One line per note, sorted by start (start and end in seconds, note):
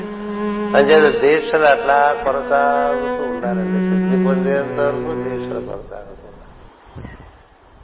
0.00 1.13 G#3
1.13 2.26 A#3
2.28 3.41 B3
3.43 4.54 F#3
4.54 5.68 B2